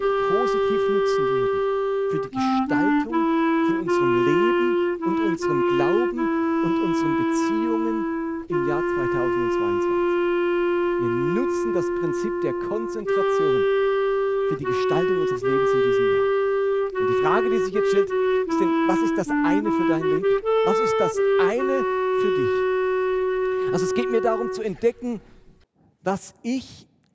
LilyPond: \new Staff \with { instrumentName = "clarinet" } { \time 4/4 \tempo 4 = 78 g'2. c'8 d'8 | e'4 f'4. e'8 f'4 | e'2. f'4~ | f'1~ |
f'4 g'2 fis'4 | g'2 fis'4 g'8 fis'8 | e'4 d'8 e'8 fis'16 g'16 a'4 g'8 | fis'1 | }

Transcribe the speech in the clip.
positiv nutzen würden für die Gestaltung von unserem Leben und unserem Glauben und unseren Beziehungen im Jahr 2022. Wir nutzen das Prinzip der Konzentration für die Gestaltung unseres Lebens in diesem Jahr. Und die Frage, die sich jetzt stellt, ist denn, was ist das eine für dein Leben? Was ist das eine für dich? Also es geht mir darum zu entdecken, was ich